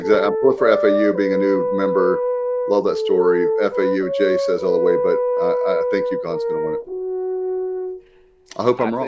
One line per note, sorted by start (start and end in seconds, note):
0.00 0.57 A4
0.57 1.14 D5
1.14 2.85 B4
2.86 3.70 A4
3.70 3.99 B4
4.00 4.57 C#5
4.57 6.28 B4
6.28 6.85 A#4
6.86 8.01 F#4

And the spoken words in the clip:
exactly. I'm pulling for FAU being a new member. Love that story. FAU, Jay says all the way, but I, I think UConn's going to win it. I hope I'm I wrong.